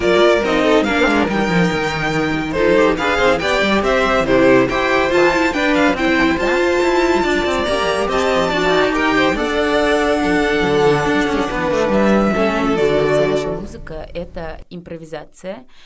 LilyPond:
<<
  \new Staff \with { instrumentName = "violin" } { \time 4/4 \tempo 4 = 141 d''4 dis''4 f''4 g''4~ | g''2 c''4 f''4 | g''4 e''4 c''4 g''4 | a''4 g''8 f''8 g''4 a''4~ |
a''2 ais''4 a''4~ | a''4 g''4 fis''2~ | fis''1 | e''2 d''2 | }
  \new Staff \with { instrumentName = "violin" } { \time 4/4 ais'4. a'8 ais'2~ | ais'2 a'4 b'8 c''8 | d''4 c''4 g'4 c''4~ | c''4 b'4 c''2~ |
c''4 d''2 dis''4 | d''4 ais'8 c''8 d''2 | a'2. b'4~ | b'4 a'2. | }
  \new Staff \with { instrumentName = "viola" } { \time 4/4 f'4 dis'4 d'4 dis'4~ | dis'2 f'8 g'8 gis'4 | g'2 e'4 g'4 | f'8 e'8 d'4 e'4 f'4~ |
f'2 g'2 | fis'4 g'4 a'2 | d'1~ | d'4 cis'4 fis'2 | }
  \new Staff \with { instrumentName = "cello" } { \time 4/4 ais4 c'4 ais8 gis8 g8 f8 | dis2 dis'4 d'8 c'8 | b8 g8 c'4 c4 e'4 | f'4 d'4 c'4 f'4 |
e'4 d'8 c'8 ais4 c'4 | d'8 dis'4. d'2~ | d'4 d4 d'8 cis'8 b8 a8 | g4 a4 d2 | }
>>